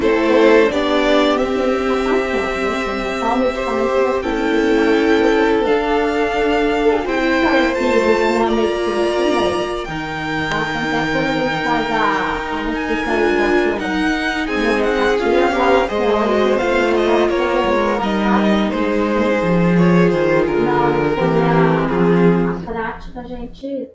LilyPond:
<<
  \new Staff \with { instrumentName = "violin" } { \time 4/4 \tempo 4 = 85 c''4 d''4 e''2~ | e''2 g''2 | f''2 g''4 a''4 | ais''2 g''2~ |
g''2 gis''4. fis''8~ | fis''8 gis''8 fis''8 f''4 dis''4 f''8 | dis''8 cis''4 dis''4 c''4. | cis''8 c''8 ais'2 gis'4 | }
  \new Staff \with { instrumentName = "violin" } { \time 4/4 a'4 g'2.~ | g'4 c''4 a'2~ | a'2 c''2 | d''2 ais'2~ |
ais'1~ | ais'8 gis'4. ais'8 c''4.~ | c''8 ais'2 gis'4.~ | gis'2 g'4 f'4 | }
  \new Staff \with { instrumentName = "viola" } { \time 4/4 e'4 d'4 c'2~ | c'4 g'4 e'2 | d'2 e'4 f'4~ | f'2 dis'2~ |
dis'2~ dis'8 f'4 dis'8~ | dis'4. f'8 g'8 gis'8 fis'8 f'8~ | f'4. dis'2~ dis'8 | f'2 c'2 | }
  \new Staff \with { instrumentName = "cello" } { \time 4/4 a4 b4 c'2~ | c'2 cis'2 | d'2 c'8 ais8 a4 | ais2 dis2~ |
dis4. dis'4 d'4 dis'8~ | dis'8 c'4 cis'4 gis4 a8~ | a8 ais8 gis8 g4 gis4 f8~ | f8 dis8 d4 e4 f4 | }
>>